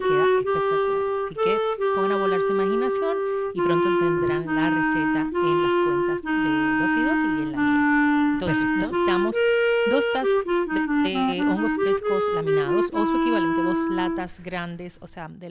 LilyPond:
\new Staff \with { instrumentName = "clarinet" } { \time 4/4 \tempo 4 = 135 fis'4 g'2 a'4 | g'1 | f'2 dis'2 | f'2 dis'2~ |
dis'4 d'2 dis'4 | f'4 ais'2 g'8 f'8 | dis'8 d'8 c'8 d'8 dis'8 g'8 gis'4 | g'8 f'8 e'2. | }